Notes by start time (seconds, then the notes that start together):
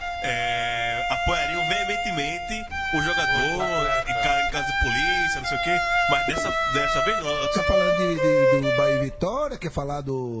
0.00 F5
2.69 G5
3.59 E5
4.06 F5
4.53 G5
5.43 F5
6.32 E5
7.24 D5
8.16 C5
8.62 D5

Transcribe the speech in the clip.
é, apoiariam veementemente o jogador O em, ca- em caso de polícia, não sei o quê. Mas dessa, dessa vez não. Tá falando de, de- do Bahia e Vitória, quer falar do.